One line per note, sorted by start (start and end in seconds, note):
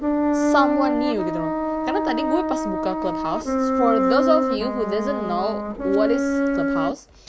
0.00 1.15 D4
1.15 3.44 D#4
3.44 4.58 C4
4.58 5.73 G#3
5.77 6.91 C#4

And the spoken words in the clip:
someone new gitu loh. Karena tadi gue pas buka Clubhouse for those of you who doesn't know what is Clubhouse